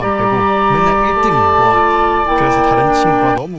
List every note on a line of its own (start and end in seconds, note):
0.00 1.14 G3
0.00 1.70 G4
0.00 3.38 D5
0.00 1.15 A#5
1.14 2.27 A3
1.14 2.26 A5
1.71 2.25 F4
2.25 3.38 A#3
2.25 2.81 E4
2.25 3.38 G5
2.82 3.38 D4